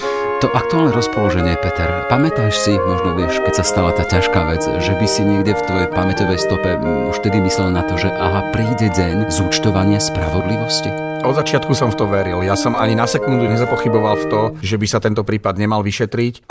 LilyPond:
<<
  \new Staff \with { instrumentName = "trumpet" } { \time 4/4 \tempo 4 = 132 cis''2 fis''4 f''4~ | f''4 dis''4 cis''4 dis''4 | f''2 g''2 | f''4 g''4 dis''4 f''4~ |
f''4 g''2 f''4 | g''1~ | g''1~ | g''4 f''4. dis''4. | }
  \new Staff \with { instrumentName = "horn" } { \time 4/4 gis'4 ais'4. c''8 cis''4~ | cis''4. c''4 ais'16 gis'16 g'4 | c''4 ais'2.~ | ais'2. c''4 |
ais'1~ | ais'1~ | ais'1 | c''2 ais'2 | }
  \new Staff \with { instrumentName = "trombone" } { \time 4/4 f'2 fis'4 gis'4~ | gis'2 f'4 dis'4~ | dis'4 d'4 dis'2 | d'4 dis'8 d'8 dis'2 |
d'4 dis'2~ dis'8 d'8 | dis'1~ | dis'1~ | dis'2 d'4 g'4 | }
  \new Staff \with { instrumentName = "tuba" } { \time 4/4 cis'4 ais4 dis'4 cis'4~ | cis'4 gis4 ais4 c'8 ais8 | gis4 ais4 dis8 f8 g8 dis8 | ais4 dis8 f8 g4 gis4 |
ais4 dis8 f8 g8 dis8 ais4 | dis1~ | dis2 dis'4. d'8 | c'8 ais8 gis4 ais4 dis4 | }
>>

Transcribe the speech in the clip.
To aktuálne rozpoloženie, Peter, pamätáš si, možno vieš, keď sa stala tá ťažká vec, že by si niekde v tvojej pamäťovej stope už tedy myslel na to, že aha, príde deň zúčtovania spravodlivosti? Od začiatku som v to veril. Ja som ani na sekundu nezapochyboval v to, že by sa tento prípad nemal vyšetriť